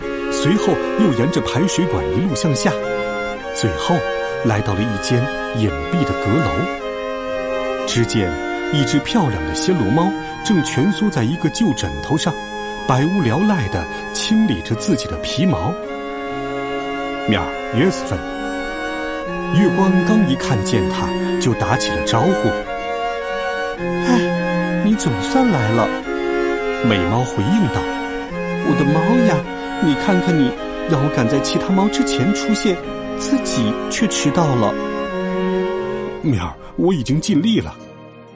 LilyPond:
<<
  \new Staff \with { instrumentName = "violin" } { \time 4/4 \tempo 4 = 53 cis''2 dis''8 f''8 g''4 | gis''4 f''4 dis''4 f''4 | g''2 gis''2~ | gis''4 dis''4 f''2 |
fis''4 gis''4 ais''4 gis''8 fis''8 | f''8 fis''8 gis''4 fis''4 f''4 | fis''4 gis''4 fis''4 dis''4 | f''4 dis''4 cis''2 | }
  \new Staff \with { instrumentName = "violin" } { \time 4/4 gis'4 ais'4 c''4 cis''4 | dis''4 cis''4 c''4 ais'4~ | ais'2 c''2~ | c''2 cis''2~ |
cis''2. c''4 | cis''4 c''4 ais'4 gis'4 | ais'4 c''16 cis''16 c''8 ais'4 gis'4~ | gis'4. fis'8 f'4 ais'4 | }
  \new Staff \with { instrumentName = "viola" } { \time 4/4 f'4. fis'8 gis'4 ais'4 | gis'2~ gis'8 g'8 f'4 | dis'1~ | dis'4 gis'2. |
cis'8 dis'8 f'4 fis'8 f'8 dis'4 | ais'4 f'8 dis'8 cis'8 dis'8 f'8 gis'8 | cis'4 gis'4 cis'4 dis'4 | cis'4 c'4 cis'4 fis'4 | }
  \new Staff \with { instrumentName = "cello" } { \time 4/4 cis'8 c'8 ais4 gis4 ais4 | c'4 cis'4 c'4 d'4 | dis'4 dis4 gis2~ | gis2 cis'4. c'8 |
ais4 f4 fis4 gis4 | ais4 f4 ais8 c'8 cis'8 c'8 | ais4 f4 ais4 c'4 | cis'4 gis4 ais8 gis8 fis8 gis8 | }
>>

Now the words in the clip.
随后又沿着排水管一路向下，最后来到了一间隐蔽的阁楼。只见一只漂亮的暹罗猫正蜷缩在一个旧枕头上。百无聊赖的清理着自己的皮毛。面儿约瑟芬，月光刚一看见他，就打起了招呼。哎，你总算来了，美猫回应道：“我的猫呀，你看看你，让我赶在其他猫之前出现，自己却迟到了。”面儿，我已经尽力了。